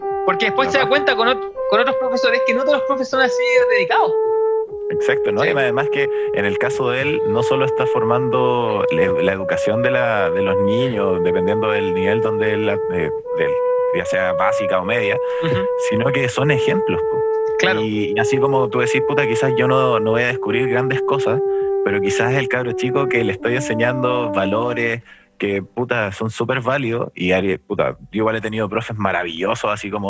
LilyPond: \new Staff \with { instrumentName = "horn" } { \time 4/4 \tempo 4 = 77 g'2 c''2 | b'4 a'4 gis'2~ | gis'4 a'2 b'4 | cis''4 b'4 a'2~ |
a'4 b'4 cis''4 b'4~ | b'4 a'2 gis'4 | a'2 g'2~ | g'4 fis'4 d'2 | }